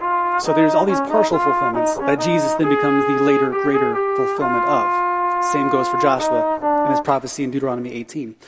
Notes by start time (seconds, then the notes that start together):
0.00 F4
0.45 D#4
0.87 C#4
1.09 D#4
1.33 F4
1.74 D#4
1.99 C#4
2.18 D#4
2.62 G#4
3.51 G4
3.73 G#4
3.94 G4
4.41 F4
6.18 D#4
6.60 D4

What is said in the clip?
So there's all these partial fulfillments that Jesus then becomes the later, greater fulfillment of. Same goes for Joshua and his prophecy in Deuteronomy 18.